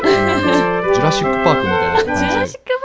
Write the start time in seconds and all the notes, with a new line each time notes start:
0.00 G3 G4 C5 E5
0.42 F3 A4 D5
0.82 G3 G4 B4
1.22 C4 C5 E5
1.64 B3 A4 F#5
1.86 A3
2.04 B3 D4 B4 G5